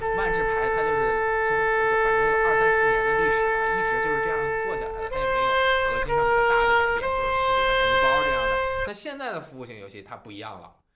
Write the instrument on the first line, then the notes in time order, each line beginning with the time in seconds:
oboe
0.00 A4
5.11 C5
6.08 A#4
7.01 C5